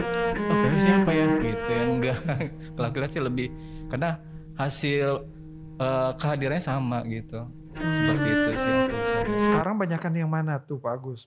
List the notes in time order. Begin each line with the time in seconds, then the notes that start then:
0.00 A#3
0.36 G#3
0.71 G3
1.06 D#3
1.41 A#3
2.10 D#3
7.80 D#4
8.17 D4
8.55 C4
8.90 A#3
9.25 G#3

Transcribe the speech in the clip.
oh PF siapa ya gitu ya enggak. Lihat sih lebih karena hasil eh, kehadirannya sama gitu. Hmm. Seperti itu sih aku bisa lihat. Sekarang banyakan yang mana tuh Pak Agus?